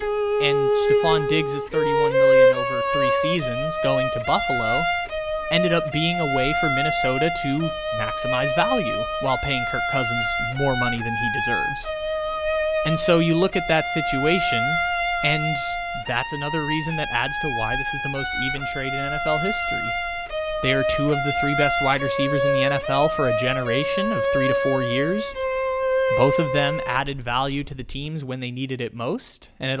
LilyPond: \new Staff \with { instrumentName = "violin" } { \time 4/4 \tempo 4 = 71 gis'2 ais'8 c''8 cis''4 | dis''4 f''4 dis''4 f''4~ | f''4 dis''2 f''4~ | f''8 fis''8 gis''4 dis''2 |
f''2. ais''4 | gis''4. fis''8 f''2 | dis''4 f''4 cis''4 dis''4 | cis''2 c''2 | }